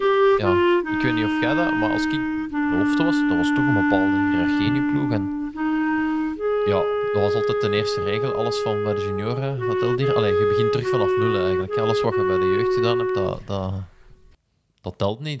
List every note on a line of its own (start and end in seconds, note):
0.00 0.40 G4
0.42 0.82 F4
0.82 2.49 D#4
2.50 5.52 D4
5.53 6.36 D#4
6.36 9.57 G#4
9.57 9.98 F#4
9.98 10.80 G#4
10.80 11.64 F#4
11.67 12.08 G#4
12.08 13.33 F#4